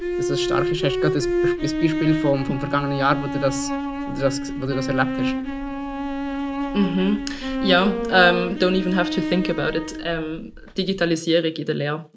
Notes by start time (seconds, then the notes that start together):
0.00 F4
0.78 F#4
1.19 F4
1.58 D#4
2.34 C#4
4.69 C4
5.44 C#4
7.40 C4
7.79 A#3
8.55 D#4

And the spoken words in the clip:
dass das stark ist? Hast du gerade ein Beispiel vom, vom vergangenen Jahr, wo du das wo du das, wo du das erlebt hast? Mhm. Ja, um, ähm, don't even have to think about it. Um, ähm, Digitalisierung in der Lehre.